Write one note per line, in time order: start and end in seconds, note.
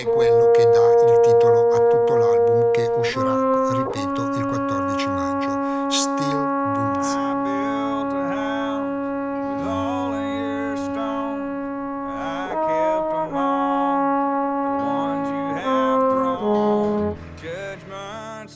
0.00 3.12 A#3
3.12 3.90 C4
3.93 12.50 C#4
12.51 13.29 D#4
13.29 15.61 C#4
15.61 16.38 C4
16.38 17.16 G#3